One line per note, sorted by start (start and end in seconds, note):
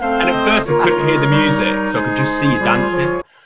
0.00 0.65 A3
0.00 0.64 C4
0.00 0.65 C5
0.00 0.31 F5
0.31 0.64 D#5
0.64 0.97 A#3
0.64 1.28 F4
0.64 1.94 A#4
0.64 1.93 C#5
0.97 1.29 G#3
1.28 1.93 G3
1.28 2.57 D#4
1.93 2.59 G#3
1.93 3.22 G#4
1.93 2.90 C5
2.59 2.90 G3
2.59 3.22 F4
2.90 3.22 F3
2.90 3.22 C#5